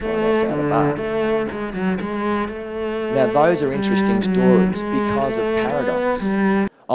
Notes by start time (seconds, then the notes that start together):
0.00 A3
0.49 D3
0.96 A3
1.51 G#3
1.73 F#3
2.00 G#3
2.48 A3
3.72 G3
4.23 F#3
4.73 G#3
5.22 A3
5.70 B3
6.20 G3